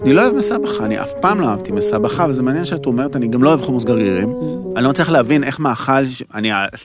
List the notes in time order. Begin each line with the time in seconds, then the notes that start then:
0.00 G#3
0.83 C#4
1.27 F#3
1.69 G#3
2.12 C#3
3.39 F#3
3.84 B3
4.62 F#3